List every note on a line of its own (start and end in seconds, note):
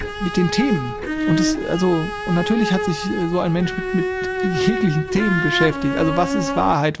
0.00 1.03 G#4
1.05 1.54 D#4
1.54 3.61 G#4
3.61 5.16 F#4
5.19 5.69 F4
5.69 6.73 C#4